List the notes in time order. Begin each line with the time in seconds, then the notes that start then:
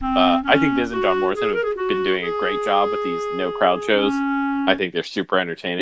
0.01 C4
0.42 C#4
0.90 F#4
1.33 G#4
1.53 A#4
1.63 G#4
1.75 F#4
2.20 G#4
3.93 C#4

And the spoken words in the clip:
uh, I think Miz and John Morrison have been doing a great job with these no crowd shows. I think they're super entertaining.